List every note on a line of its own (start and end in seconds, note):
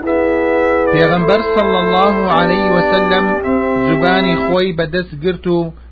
0.00 1.16 B3
0.00 1.13 E4
0.00 1.15 G#4
0.00 0.86 E5
0.86 1.15 D5
1.16 2.30 A3
1.16 2.29 E4
1.16 2.28 A4
1.16 2.28 C5
2.28 3.43 B3
2.28 3.42 D4
2.28 4.54 G4
2.28 3.41 D5
3.42 3.99 C4
3.42 4.54 C4
3.42 4.54 E5
4.00 4.54 E4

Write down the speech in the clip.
پێغەمبەر صلى الله عليه وسلم زبانی خۆی بەدەست گرت و